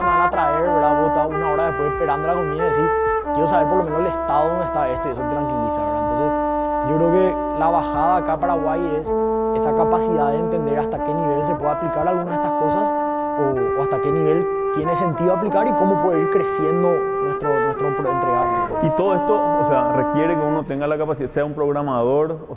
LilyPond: \new Staff \with { instrumentName = "trombone" } { \time 4/4 \tempo 4 = 93 f'8 e'8 d'4 g'2 | a'4 d'4 e'2 | d'1~ | d'4 cis'4 a2~ |
a4 d'4 e'4 d'4~ | d'4 g'2 f'8 e'8 | d'4 g'2 a'8 g'8 | f'4 dis'8 d'2~ d'8 | }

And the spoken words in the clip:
me van a traer, ¿verdad? Vos estás una hora después esperando la comida y decir, quiero saber por lo menos el estado donde está esto y eso te tranquiliza, ¿verdad? Entonces, yo creo que la bajada acá a Paraguay es esa capacidad de entender hasta qué nivel se puede aplicar algunas de estas cosas o, hasta qué nivel tiene sentido aplicar y cómo puede ir creciendo nuestro, nuestro entregable. Y todo esto, o sea, requiere que uno tenga la capacidad, sea un programador, o